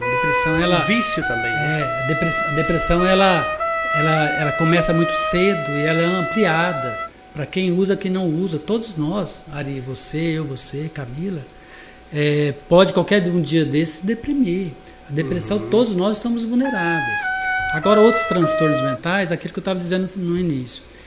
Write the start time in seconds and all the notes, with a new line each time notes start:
0.01 B4
0.60 D#5
1.20 F#5
1.80 E5
2.98 D#5
3.58 E5
4.16 F#5
4.43 E5
4.76 D#5
5.34 E5
7.11 F#5
16.63 G#5
17.22 F#5
17.82 E5
18.41 D#5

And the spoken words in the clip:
A depressão, ela. O vício também, né? É, a depressão, a depressão ela, ela, ela começa muito cedo e ela é ampliada para quem usa, quem não usa. Todos nós, Ari, você, eu, você, Camila, é, pode qualquer um dia desses deprimir. A depressão, todos nós estamos vulneráveis. Agora, outros transtornos mentais, aquilo que eu estava dizendo no início.